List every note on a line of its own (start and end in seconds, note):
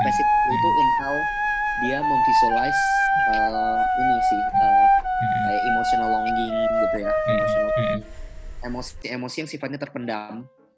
0.00 0.50 G#5
0.50 0.99 A#5
0.99 1.99 G#5
2.00 2.50 A5
2.50 3.50 G5
3.51 4.51 F#5
4.51 5.01 G5
5.02 6.48 F#5
6.48 6.98 E5
7.00 8.00 D#5